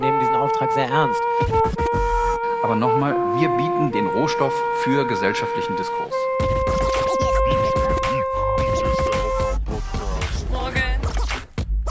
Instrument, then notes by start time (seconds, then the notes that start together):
saxophone
0.00 A4
0.89 A#4
1.48 A4
1.75 A#4
2.81 A4
3.04 F4
3.90 A#4
6.09 C5